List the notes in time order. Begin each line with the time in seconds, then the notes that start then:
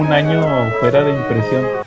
0.00 C4 D#4 D#5 G#5
0.23 G#3 C#4 F#5
0.38 C4
0.45 C#4 E5
0.68 A3 E4 C#5
0.92 F#3 A4 D#5
1.15 D#3 F#4
1.37 G#3 D#4 C5
1.61 G#4
1.73 F#4